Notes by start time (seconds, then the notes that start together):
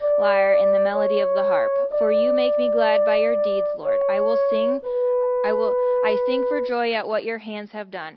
0.00 D5
0.92 C#5
1.91 D5
3.82 C#5
4.82 B4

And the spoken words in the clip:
lyre and the melody of the harp. For you make me glad by your deeds, Lord. I will sing. I will I sing for joy at what your hands have done.